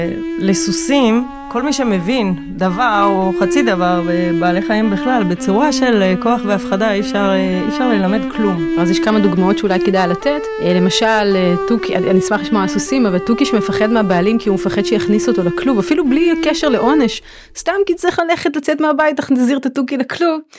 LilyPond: \new Staff \with { instrumentName = "viola" } { \time 4/4 \tempo 4 = 112 e'2 cis'2~ | cis'4 d'8 e'8 f'4 e'4~ | e'4 d'4 c'4 b4~ | b4 c'4 d'4 c'8 d'8 |
e'4 d'8 e'8 f'8 g'8 a'4~ | a'4 g'4 fis'4 d'4 | g'2. f'4~ | f'2 e'4 a'4 | }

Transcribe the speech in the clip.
לסוסים כל מי שמבין דבר או חצי דבר בבעלי חיים בכלל בצורה של אה, כוח והפחדה אי אפשר אה, אי אפשר ללמד כלום. אז יש כמה דוגמאות שאולי כדאי לתת אה, למשל תוכי אני אשמח לשמוע סוסים אבל תוכי שמפחד מהבעלים כי הוא מפחד שיכניס אותו לכלוב אפילו בלי קשר לעונש סתם כי צריך ללכת לצאת מהבית תחזיר את התוכי לכלוב.